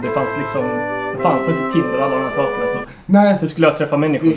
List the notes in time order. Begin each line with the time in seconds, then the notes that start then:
0.00 A3 E4 A4 C5
0.57 B3 D4 D5
0.87 G4
1.17 C4 E5
1.72 F#3 A4 D5
2.29 G#3 B3 B4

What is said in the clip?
Det fanns liksom Då fanns inte Tinder och alla de här sakerna. Så Nej, hur skulle jag träffa människor?